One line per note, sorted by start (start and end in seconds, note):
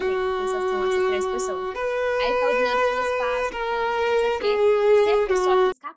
0.00 1.74 F#4
1.74 3.51 B4
3.52 4.40 A#4
4.41 5.29 G#4
5.29 5.72 F#4